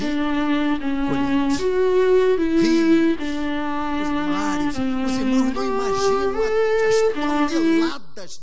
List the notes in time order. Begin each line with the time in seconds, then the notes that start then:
0.00 D4
0.80 C#4
1.58 F#4
2.37 E4
3.19 D4
4.74 C4
5.54 G4
6.33 A4
7.15 D4
7.50 E4